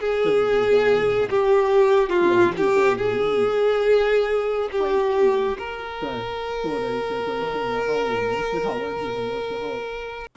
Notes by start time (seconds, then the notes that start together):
0.00 G#4
1.30 G4
2.09 F4
2.57 G4
2.97 G#4
4.71 G4
5.58 A#4